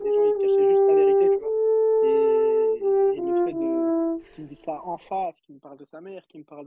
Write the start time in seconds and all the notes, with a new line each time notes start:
0.00 G#4
0.34 G4
1.41 A4
2.80 G4
3.17 F4
3.50 E4